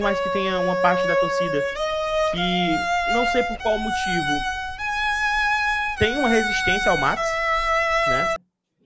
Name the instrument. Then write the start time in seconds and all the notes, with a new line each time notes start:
violin
0.00 C#5
1.75 D#5
2.36 F5
3.59 F#5
4.78 G#5
5.97 F#5
7.16 E5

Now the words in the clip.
mais que tenha uma parte da torcida que não sei por qual motivo tem uma resistência ao Max, né?